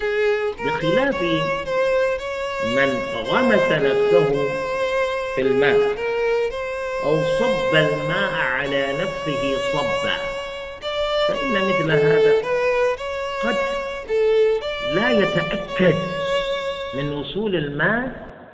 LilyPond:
\new Staff \with { instrumentName = "violin" } { \time 4/4 \tempo 4 = 111 gis'4 ais'8 c''8 cis''4 c''4 | cis''2 c''4 gis'4 | c''2 gis'4 ais'4 | c''1 |
cis''1 | d''4 cis''4 a'4 b'4 | cis''2 a'4 d''4~ | d''4 cis''2. | }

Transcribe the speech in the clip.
بخلاف من غمس نفسه في الماء. أو صب الماء على نفسه صبا. فإن مثل هذا قد لا يتأكد من وصول الماء